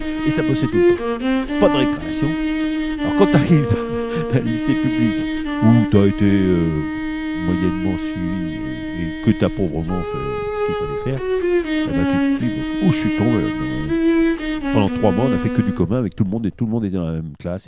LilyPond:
\new Staff \with { instrumentName = "viola" } { \time 4/4 \tempo 4 = 121 dis'4. f'8 ais8 c'8 d'4 | dis'2 d'4 ais4~ | ais4 dis'2 d'4 | dis'1~ |
dis'1 | gis'2~ gis'8 fis'8 f'8 dis'8 | cis'4 dis'2. | e'4 dis'8 cis'8 b2 | }